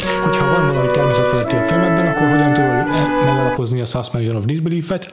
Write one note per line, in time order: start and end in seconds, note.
0.00 0.72 F#3
0.00 1.42 F#4
0.00 0.72 A#4
0.00 0.71 C#5
0.72 1.43 B3
0.72 1.44 B4
0.72 1.44 D5
1.42 2.14 C#4
1.42 2.14 E4
1.42 2.85 A4
1.42 2.14 E5
2.14 2.85 D4
2.14 3.57 D4
2.14 2.85 F#5
2.85 3.57 B3
2.85 3.57 B4
2.85 3.57 G#5